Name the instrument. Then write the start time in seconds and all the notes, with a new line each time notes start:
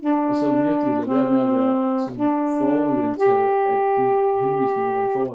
saxophone
0.00 D4
1.04 C4
2.15 D4
3.16 G4